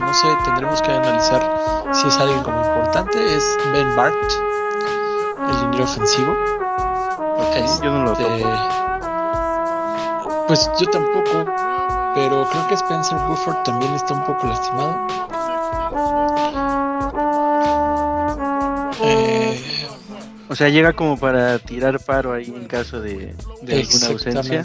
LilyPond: \new Staff \with { instrumentName = "trombone" } { \time 4/4 \tempo 4 = 98 f'4 dis'2 cis'4 | dis'4 gis'2.~ | gis'8. cis'4 gis'4 fis'4 dis'16~ | dis'8. e'4 fis'4 e'4~ e'16~ |
e'8. dis'4 gis'4 fis'4~ fis'16~ | fis'1~ | fis'4 e'4 d'4 cis'4 | d'2 cis'4 a4 | }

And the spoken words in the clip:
No sé, tendremos que analizar si es alguien como importante. Es Ben Bart, el liniero ofensivo. Este, yo no lo topo. Pues yo tampoco. Pero creo que Spencer Buford también está un poco lastimado. Eh, O sea, llega como para tirar paro ahí en caso de, de alguna ausencia.